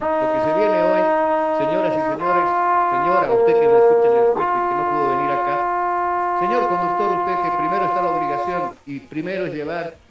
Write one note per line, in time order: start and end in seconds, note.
0.00 2.18 D#4
2.19 3.27 F4
3.27 4.36 A#3
4.37 8.73 F4